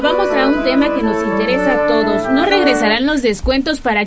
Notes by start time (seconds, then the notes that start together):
0.00 B3 F#4 B4 D5
0.28 A3
0.53 G#3 E4 E5
0.77 D5
1.02 A3 A4 C#5
1.29 G3
1.48 F#3 D4 D5
1.74 D3
2.00 A2 E5
2.23 C#4 G4
2.48 D3 D4 F#4 D5